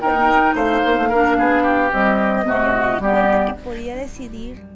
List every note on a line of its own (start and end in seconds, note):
0.00 0.54 D#4
0.00 1.10 D#4
0.00 0.55 A#4
0.00 0.55 G5
0.54 0.81 A3
0.54 1.09 C5
0.54 1.92 F5
0.85 0.97 A#3
0.97 1.11 A3
1.09 1.38 A#3
1.09 1.91 D4
1.09 1.36 A#4
1.38 1.91 B3
1.38 1.62 G#4
1.62 2.44 G4
1.91 2.45 G3
1.91 2.43 C4
1.91 3.01 D#5
2.43 2.98 C3
2.43 3.00 A3
2.43 3.02 F#4
2.98 3.53 G3
2.98 3.56 B3
2.98 3.56 G4
2.98 3.57 D5